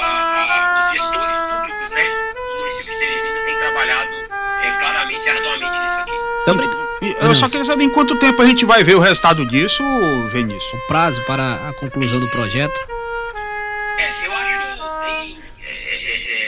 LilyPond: \new Staff \with { instrumentName = "oboe" } { \time 4/4 \tempo 4 = 126 e'4 f'4 e'4. gis'8 | a'4 b'4 a'2~ | a'4 g'4.~ g'16 a'4 f'16~ | f'8. ais'2 a'4 ais'16~ |
ais'2~ ais'8. dis''4~ dis''16 | d''2 c''2~ | c''4 cis''4. c''8 ais'4 | gis'2 g'4 dis'4 | }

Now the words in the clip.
a, os gestores públicos, né, do município de Teresina têm trabalhado é, claramente, arduamente nisso aqui. Então, eu só queria saber em quanto tempo a gente vai ver o resultado disso, Vinícius? O prazo para a conclusão do projeto? É, eu acho bem é, é,